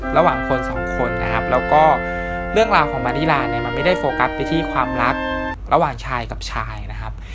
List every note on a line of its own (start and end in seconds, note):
0.00 2.59 C4
0.00 0.74 C4
0.00 0.74 G4
0.00 0.75 E5
0.74 2.59 F3
0.74 2.59 A4
0.74 4.08 F5
2.59 2.96 A#3
2.59 2.95 D4
2.59 4.81 A#4
2.95 3.33 C4
2.95 3.32 D#4
3.33 3.70 D4
3.33 3.70 F4
3.70 4.07 A#3
3.70 4.07 D4
4.07 5.54 D#4
4.07 4.44 D#4
4.07 4.82 G5
4.44 4.80 D4
4.80 5.54 C4
4.80 5.54 C5
4.80 5.54 A5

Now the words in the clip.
ระหว่างคนสองคนนะครับ แล้วก็เรื่องราวของมานิลาเนี่ยมันไม่ได้โฟกัสไปที่ความรักระหว่างชายกับชายนะครับ